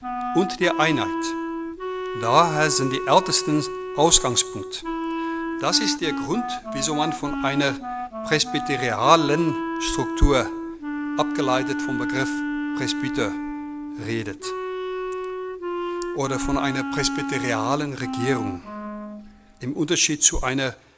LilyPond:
\new Staff \with { instrumentName = "clarinet" } { \time 4/4 \tempo 4 = 100 b4 e'2 fis'4~ | fis'1 | e'4. d'8 cis'8 b8 a8 b8 | cis'4 b8 a8 b4 e'4~ |
e'2 d'2~ | d'1 | fis'2 f'4 cis'4~ | cis'2 c'4 gis4 | }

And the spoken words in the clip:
und der Einheit. Daher sind die Ältesten Ausgangspunkt. Das ist der Grund, wieso man von einer presbyterialen Struktur, abgeleitet vom Begriff Presbyter, redet. Oder von einer presbyterialen Regierung. Im Unterschied zu einer